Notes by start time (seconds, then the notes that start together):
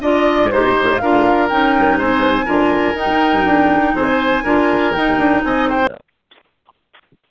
0.00 D4 F4 D5 D#5
0.51 D#4 G4 C5
0.97 D4 F4 A#4 F5
1.48 C#4 D#4 G5
1.98 C4 C5 G#5
2.45 D4 F4 A#4
2.94 D#4 G5
3.45 D4
3.94 C4 C5 G#5
4.43 D4 F4 A#4
4.92 D#4 G5
5.18 D4
5.43 C4 D#5 G#5
5.68 C5 G5